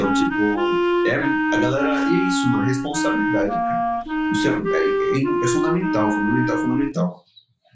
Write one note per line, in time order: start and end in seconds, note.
0.01 0.29 C#4
0.29 0.56 D#4
0.56 1.13 F4
1.20 1.73 D#4
1.73 2.88 C#4
2.91 3.46 D#4
3.46 4.03 A#3
4.05 4.62 D#4
4.62 5.19 G4
5.22 5.78 F4
5.78 6.92 D#4